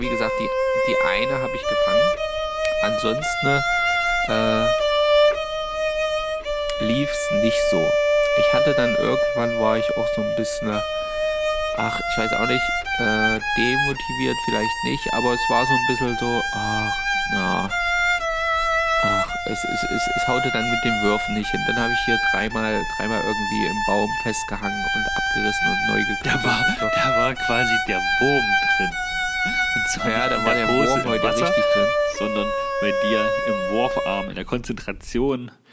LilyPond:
\new Staff \with { instrumentName = "violin" } { \time 4/4 \tempo 4 = 56 c''4. d''8 dis''4 f''4 | dis''8 d''8 dis''4 d''2~ | d''2 dis''4 f''4 | g''8 gis''8 ais''4 a''4 g''4~ |
g''8 f''8 e''4 f''2 | g''4 a''2 g''4~ | g''8 fis''8 e''8 fis''8 g''4 fis''4 | e''4 d''4 cis''2 | }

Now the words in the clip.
wie gesagt, die, die eine habe ich gefangen. Ansonsten äh, lief es nicht so. Ich hatte dann irgendwann, war ich auch so ein bisschen, äh, ach, ich weiß auch nicht, äh, demotiviert vielleicht nicht, aber es war so ein bisschen so, ach, na, ach, es, es, es, es haute dann mit den Würfen nicht hin. Dann habe ich hier dreimal, dreimal irgendwie im Baum festgehangen und abgerissen und neu geknüpft. da, war, so. da war quasi der Wurm drin. Und zwar Ja, da war der Pose Wurm heute Wasser, richtig drin. Sondern bei dir im Wurfarm, in der Konzentration